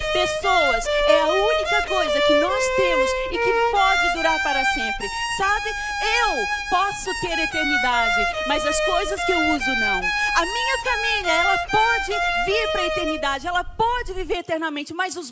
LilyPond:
\new Staff \with { instrumentName = "violin" } { \time 4/4 \tempo 4 = 144 dis''4 f''4 d''4 dis''4 | f''8 dis''8 d''4 c''2 | ais'4 f''4 g''2 | ais''4 gis''2.~ |
gis''4 ais''8 gis''8 fis''4 f''4 | dis''2 f''4 g''4 | gis''4 ais''4 gis''4 f''4 | g''4 f''4 dis''2 | }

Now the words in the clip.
Pessoas é a única coisa que nós temos e que pode durar para sempre. Sabe? Eu posso ter eternidade, mas as coisas que eu uso não. A minha família, ela pode vir para a eternidade, ela pode viver eternamente, mas os